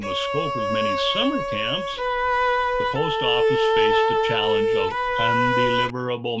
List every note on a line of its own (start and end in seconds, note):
0.02 1.97 C#5
1.97 2.95 B4
2.95 4.90 A4
4.90 5.89 B4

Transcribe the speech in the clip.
Muskoka's many summer camps, the post office faced the challenge of undeliverable